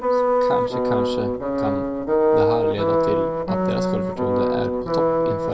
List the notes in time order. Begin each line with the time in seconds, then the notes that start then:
0.00 B3
0.69 B2
1.38 C#3
2.05 D#3
2.76 E3
3.46 F#3
4.14 B2
4.84 E3